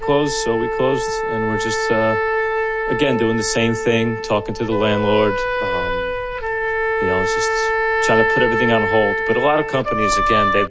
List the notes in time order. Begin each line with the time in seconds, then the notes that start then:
0.00 A4
4.70 B4
6.41 A4
9.84 D5